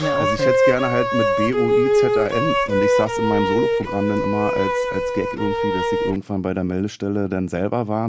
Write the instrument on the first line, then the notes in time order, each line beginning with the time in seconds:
violin
0.00 C#5
0.38 C5
0.77 C#5
1.52 G#4
2.30 C#5
2.69 B4
3.06 A#4
3.85 B4
5.36 A#4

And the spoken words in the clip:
mehr Also ich hätte es gerne halt mit B-O-I-Z-A-N und ich saß in meinem Soloprogramm dann immer als, als Gag irgendwie, dass ich irgendwann bei der Meldestelle dann selber war,